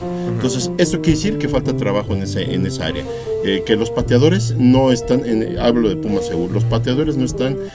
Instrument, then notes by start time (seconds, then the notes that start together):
tuba
0.00 F3
0.42 G3
0.59 F3
0.81 D#3
1.22 D3
1.63 C3
2.05 G2
2.45 C3
2.86 C4
3.05 A#3
3.24 A3
3.67 A#3
4.04 A#2
4.86 A#3
5.29 F#3
5.44 F3
5.67 D#3
6.08 A#3
6.49 A#2
6.88 D#3
7.32 G3